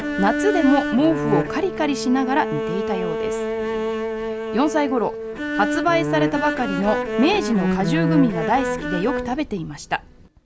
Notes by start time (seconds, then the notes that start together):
0.00 D4
0.98 D3
1.45 A3
5.37 D4
5.87 D3
6.33 D4
6.60 C#4
6.84 B3
7.06 A3
7.36 G#3
7.55 F#3
7.81 E3
8.30 A3
8.54 B3
8.80 D4
9.04 B3